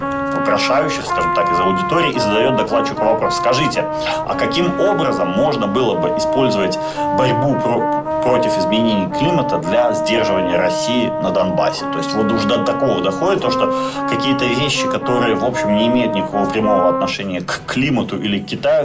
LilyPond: \new Staff \with { instrumentName = "trombone" } { \time 4/4 \tempo 4 = 112 cis'2 f'2 | dis'4 cis'8 dis'8 f'4 dis'4 | cis'2. dis'4~ | dis'4 d'4 dis'8 d'8 dis'4~ |
dis'4 d'4 dis'2~ | dis'2 cis'2~ | cis'4 c'4 cis'4. c'8 | cis'4 dis'4. cis'8 c'4 | }